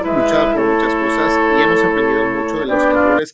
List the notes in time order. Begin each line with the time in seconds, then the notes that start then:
0.00 G#3 E4 B4 E5
0.55 A3 A4 C#5
2.67 B3 D4 G4 D5
2.94 F4